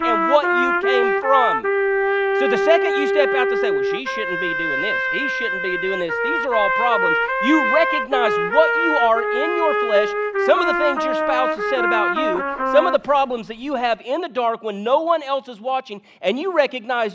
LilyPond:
\new Staff \with { instrumentName = "trumpet" } { \time 4/4 \tempo 4 = 148 e'4 f'4 g'4 a'4 | g'1~ | g'2 c''2~ | c''2. ais'4 |
c''4 ais'4 c''2 | gis'4 ais'4. gis'4.~ | gis'4. g'8 f'4 dis'4~ | dis'8 gis'8 f'4 dis'8 cis'8 c'4 | }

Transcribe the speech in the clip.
and what you came from. So the second you step out to say, well, she shouldn't be doing this, he shouldn't be doing this, these are all problems, you recognize what you are in your flesh, some of the things your spouse has said about you, some of the problems that you have in the dark when no one else is watching, and you recognize